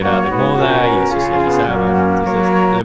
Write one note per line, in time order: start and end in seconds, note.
0.00 0.27 F#2
0.00 0.29 A#3
0.00 1.09 F#4
0.00 0.56 C#5
0.29 0.56 G#2
0.29 0.57 B3
0.56 0.84 A#2
0.56 1.41 C#4
0.56 1.11 A#4
0.86 1.12 B2
1.09 1.67 C#3
1.09 1.65 F4
1.09 1.66 G#4
1.42 1.68 B3
1.66 2.23 F#2
1.66 2.80 A#3
1.66 2.24 C#4
1.66 2.23 F#4
2.24 2.81 F#3
2.24 2.81 A#4
2.24 2.80 C#5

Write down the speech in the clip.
era de moda y socializaban, entonces le